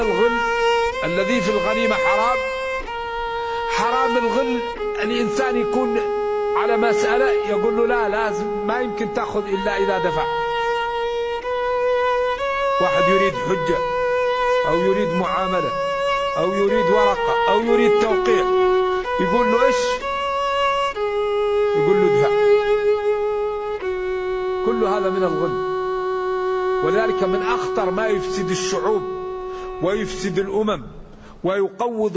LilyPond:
\new Staff \with { instrumentName = "violin" } { \time 4/4 \tempo 4 = 63 ais'4 c''2 ais'4~ | ais'4 gis'2.~ | gis'2 ais'2 | b'4 cis''4 b'2 |
cis''4. b'8 ais'8 gis'8 fis'4 | b'4 cis''4 gis'2~ | gis'4 fis'2.~ | fis'1 | }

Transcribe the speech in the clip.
الغل الذي في الغنيمة حرام. حرام الغل الإنسان يكون على مسألة يقول له لا لازم ما يمكن تأخذ إلا إذا دفع. واحد يريد حجة أو يريد معاملة أو يريد ورقة أو يريد توقيع يقول له إيش؟ يقول له ادفع. كل هذا من الغل. ولذلك من أخطر ما يفسد الشعوب ويفسد الأمم ويقوض